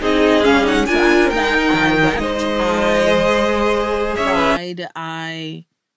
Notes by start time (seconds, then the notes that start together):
0.00 C4 D#4 G#4 D#5
0.42 C#4 F5
0.63 D#4 F#5
0.86 D4 F4 A#4 G#5
1.29 D#4 G5
1.73 D#3
2.17 G#3 C5 D#5
3.06 G#4
4.16 C#4 C#5 E5
4.34 B4